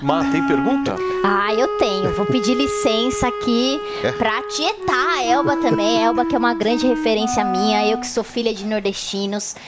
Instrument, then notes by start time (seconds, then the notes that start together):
clarinet
0.00 C#4
0.92 F#4
1.43 G#4
4.77 F#4
5.23 E4
6.64 D#4
7.15 B3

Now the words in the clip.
Má, tem pergunta? Ah, eu tenho. Vou pedir licença aqui É. pra tietar a Elba também. Elba, que é uma grande referência minha. Eu que sou filha de nordestinos.